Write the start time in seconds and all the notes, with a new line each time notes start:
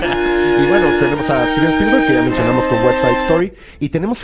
0.00 D4 F4 A#4 G#5
1.13 D#4 G5
2.27 C4 C5 A5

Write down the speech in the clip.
Y bueno, tenemos a Steven Spielberg, que ya mencionamos con West Side Story, y tenemos